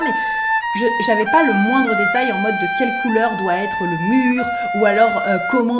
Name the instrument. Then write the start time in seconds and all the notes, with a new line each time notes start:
trumpet
0.00 A5
0.62 A#5
1.25 G5
1.87 F5
2.15 G5
3.08 A5
4.36 F5